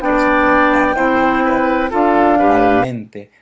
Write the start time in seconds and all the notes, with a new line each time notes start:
0.00 B3 D4 D5 G5
0.95 C4 E4 C5
1.44 B4
1.90 D4 F4 A4 F5
2.38 G4 B4